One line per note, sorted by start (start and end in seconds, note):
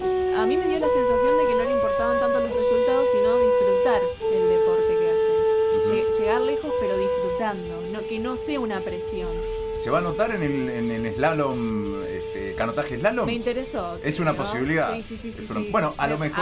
0.00 0.80 F#4
0.80 1.64 B4
1.64 2.47 C#5
2.50 4.16 B4
4.20 6.66 A4
6.66 7.47 B4
7.47 14.97 A4